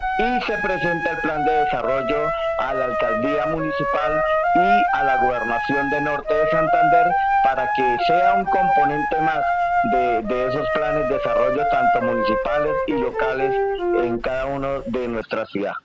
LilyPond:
\new Staff \with { instrumentName = "flute" } { \time 4/4 \tempo 4 = 135 fis''4 gis''2 fis''4 | e''2 dis''2 | cis''4 dis''4 f''4 g''4 | gis''2 dis''4 f''4 |
g''4 gis''4 f''4 g''4 | gis''8 g''8 f''2 dis''4~ | dis''4 d''4 f''4 c''4 | d''8 c''8 ais'8 a'8 g'4 f'4 | }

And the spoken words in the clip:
y se presenta el plan de desarrollo a la alcaldía municipal y a la gobernación de Norte de Santander para que sea un componente más de, esos planes de desarrollo tanto municipales y locales en cada uno de nuestra ciudad.